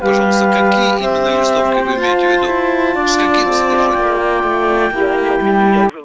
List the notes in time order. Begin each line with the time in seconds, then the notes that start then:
0.00 G3 G4 B4 F5
0.99 C4 C5 E5
1.74 G5
1.95 F4 A5
2.46 E4
2.94 D4 D5
3.44 C4
3.92 A#3 G5
4.43 A3
4.91 A#3 E4 G4
5.41 G3